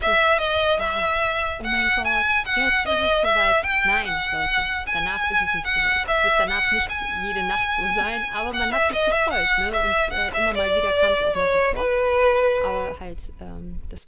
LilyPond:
\new Staff \with { instrumentName = "violin" } { \time 4/4 \tempo 4 = 148 e''4 dis''4 e''2 | fis''4 gis''4 fis''4 dis''4 | e''4 g''4 fis''2 | gis''2 fis''4 e''4 |
fis''4 gis''2.~ | gis''4 fis''8 e''8 dis''8 e''8 fis''4 | e''4 fis''8 e''8 d''2 | cis''4 b'2. | }